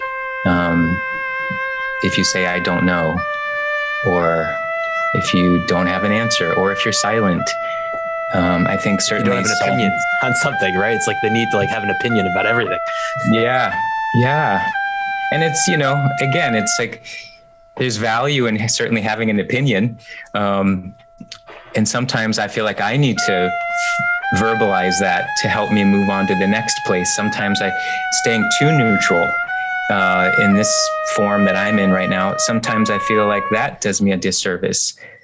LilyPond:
\new Staff \with { instrumentName = "trumpet" } { \time 4/4 \tempo 4 = 57 c''2. d''4 | e''4 d''2 e''4~ | e''4 f''4 g''4. f''8 | e''4 a''4 g''4 f''4 |
e''1~ | e''2 f''4 g''4 | gis''2 fis''4 f''4 | fis''8 f''8 dis''2 cis''4 | }